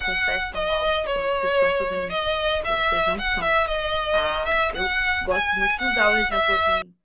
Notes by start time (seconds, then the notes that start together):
0.00 F#5
0.54 D#5
1.06 C#5
2.09 D#5
2.64 E5
3.18 F#5
3.41 E5
3.67 D#5
4.45 E5
4.74 F#5
5.30 G#5
5.78 F#5
6.30 E5